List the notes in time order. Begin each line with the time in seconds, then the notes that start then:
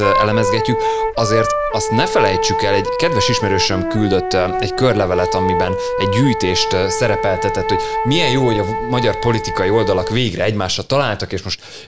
0.00 C5
0.29 B4
0.56 A4
1.15 D5
1.71 A4
2.83 B4
3.40 A4
3.69 E4
3.95 F#4
5.09 A4
5.66 B4
6.22 A4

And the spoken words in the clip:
elemezgetjük, azért azt ne felejtsük el, egy kedves ismerősöm küldött egy körlevelet, amiben egy gyűjtést szerepeltetett, hogy milyen jó, hogy a magyar politikai oldalak végre egymásra találtak, és most